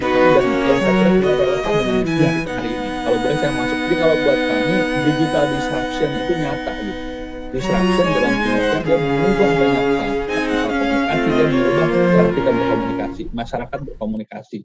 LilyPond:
<<
  \new Staff \with { instrumentName = "violin" } { \time 4/4 \tempo 4 = 146 b'4 cis''2 dis''4~ | dis''4 gis''4 fis''2~ | fis''1~ | fis''1~ |
fis''2~ fis''8 ais''4 gis''8~ | gis''4 fis''8 f''2~ f''8~ | f''4 gis''8 fis''8 f''4. dis''8 | cis''4 c''4 ais'2 | }
  \new Staff \with { instrumentName = "violin" } { \time 4/4 fis'4. gis'8 ais'4 b'4~ | b'1~ | b'1~ | b'1~ |
b'2~ b'8 cis''4.~ | cis''8 c''4 gis'2~ gis'8~ | gis'2. f'4~ | f'1 | }
  \new Staff \with { instrumentName = "viola" } { \time 4/4 dis'4 cis'4 fis'2 | gis'8 fis'8 e'4 dis'2~ | dis'1~ | dis'1~ |
dis'2~ dis'8 fis'8 f'8 dis'8 | cis'8 dis'4 cis'2~ cis'8~ | cis'4 dis'4 cis'4 c'4~ | c'8 ais4 a8 cis'2 | }
  \new Staff \with { instrumentName = "cello" } { \time 4/4 b4 ais4 fis4 b8 ais8 | gis8 fis8 e4 b2~ | b1~ | b1~ |
b2~ b8 fis4 gis8~ | gis4. cis2~ cis8~ | cis4 c'4 cis'4 a4 | ais4 f4 ais,2 | }
>>